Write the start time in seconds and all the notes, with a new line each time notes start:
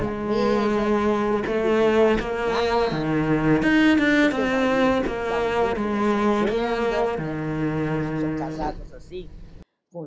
0.00 G#3
1.46 A3
2.19 A#3
2.91 D#3
3.62 D#4
3.97 D4
4.31 C4
5.06 A#3
5.76 G#3
6.48 A#3
7.18 D#3